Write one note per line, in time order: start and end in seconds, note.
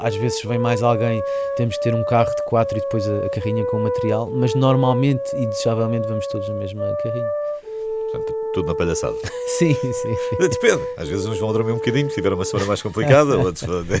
0.00 0.42 A4
0.45 0.82 B4
0.82 1.67 C#5
1.69 2.53 D5
2.54 3.39 C#5
3.39 4.23 B4
4.24 4.64 A4
4.64 5.06 B4
5.08 6.76 C#5
6.76 7.61 D5
7.63 9.28 A4
9.28 10.97 B4
11.01 12.70 A4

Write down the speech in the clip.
Às vezes vem mais alguém, temos de ter um carro de quatro e depois a, a carrinha com o material, mas normalmente e desejavelmente vamos todos na mesma carrinha. Portanto, tudo na palhaçada. sim, sim, sim. Depende. Às vezes uns vão dormir um bocadinho, se tiver uma semana mais complicada, outros.